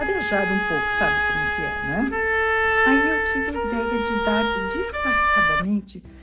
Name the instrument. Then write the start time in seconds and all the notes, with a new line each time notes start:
oboe
0.00 G#4
2.10 A4
3.54 A#4
4.92 D5